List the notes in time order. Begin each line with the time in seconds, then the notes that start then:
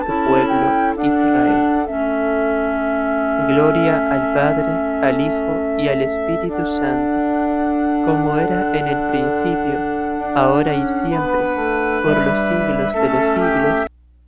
0.00 E4 A4 A5
0.06 C#4
0.47 G5
0.95 D4 F#5
1.86 A3 C#4 E5
6.47 D4 F#5
8.33 D3
10.18 D4
10.64 C#4
11.11 B3 B4
11.55 A3
12.03 G3 E5
12.93 A3 C#4 A4
13.40 G4